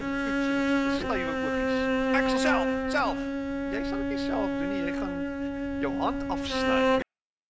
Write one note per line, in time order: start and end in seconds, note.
0.00 1.00 C#4
1.01 3.01 C4
3.01 6.50 C#4
6.50 7.00 C4